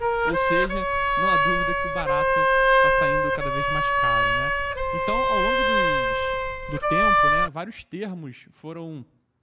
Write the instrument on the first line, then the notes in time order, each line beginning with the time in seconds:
oboe
0.00 A#4
0.32 C5
0.68 C#5
2.05 C5
3.39 C#5
4.75 C5
6.81 D5